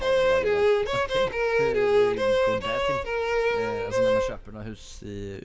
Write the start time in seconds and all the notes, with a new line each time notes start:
0.00 C5
0.43 G#4
0.86 C#5
1.08 C5
1.32 A#4
1.74 G#4
2.16 C5
2.61 C#5
3.04 A#4
3.90 C5